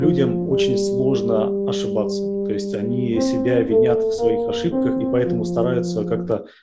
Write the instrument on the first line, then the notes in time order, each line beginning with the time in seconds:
tuba
0.00 F3
0.49 G3
3.15 C4
3.69 A3
4.18 A#3
4.71 C4
5.24 F3